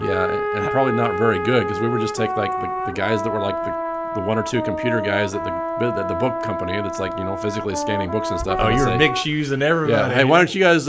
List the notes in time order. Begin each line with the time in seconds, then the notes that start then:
0.00 G#4
2.16 F#4
2.96 E4
4.53 D#4
5.31 E4
7.69 D4
8.07 E4
8.48 F#4